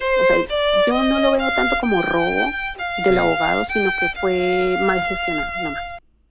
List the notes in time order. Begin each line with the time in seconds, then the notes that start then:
0.00 C5
0.49 D5
0.90 D#5
1.39 F5
1.82 G5
2.78 F5
3.68 G5
4.15 F5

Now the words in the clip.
O sea, yo no lo veo tanto como robo del abogado, sino que fue mal gestionado, nomás.